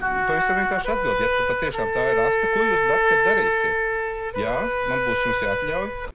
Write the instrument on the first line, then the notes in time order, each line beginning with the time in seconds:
oboe
0.00 F#4
0.84 B4
1.73 A4
4.33 B4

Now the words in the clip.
pavisam vienkārši atbild. Ja patiešām tā ir asta, ko jūs, doktori, darīsiet? Jā, man būs jums jāatļauj